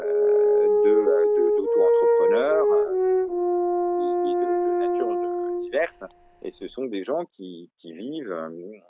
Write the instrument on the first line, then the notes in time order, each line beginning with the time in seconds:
horn
0.00 G#4
1.63 A#4
2.47 G#4
2.86 F#4
3.27 F4